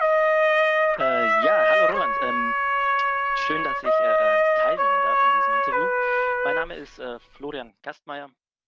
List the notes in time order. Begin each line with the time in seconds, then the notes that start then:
0.00 D#5
0.99 E5
1.43 D#5
1.93 C#5
3.84 D#5
4.77 C#5
5.71 B4